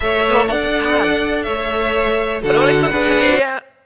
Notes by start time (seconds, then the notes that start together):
0.00 A3 A4 C#5 E5
0.48 D4 D5 F#5
1.43 A3 C#5 E5
2.42 D3 F#4 A4 F#5
2.90 D4 G#4 B4
3.29 F#4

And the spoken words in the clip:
det var bare så fælt. Og det var liksom tre